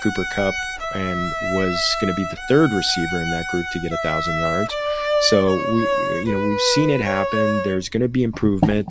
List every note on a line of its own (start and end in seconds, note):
0.00 0.78 F#5
0.80 2.36 E5
2.36 3.90 F#5
3.90 4.68 E5
4.70 5.47 D5
5.47 6.24 C#5
6.26 7.03 B4
7.03 7.81 C#5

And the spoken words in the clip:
Cooper Kupp and was going to be the third receiver in that group to get a thousand yards. So we, you know, we've seen it happen. There's going to be improvement.